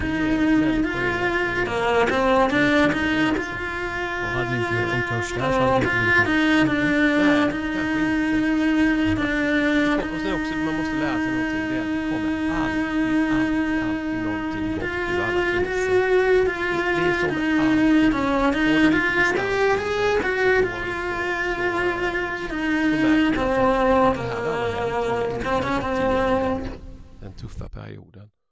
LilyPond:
\new Staff \with { instrumentName = "cello" } { \time 4/4 \tempo 4 = 72 dis'4 f'4 ais8 c'8 d'8 dis'8 | f'2~ f'8 c'8 f'8 dis'8 | d'4 dis'2 d'4 | dis'1~ |
dis'4.~ dis'16 f'4 fis'4 f'16~ | f'8. dis'4 cis'8 dis'8 f'8 g'8 gis'16~ | gis'16 fis'8 f'2~ f'16 dis'4 | c'4 ais4. c'16 cis'16 c'4 | }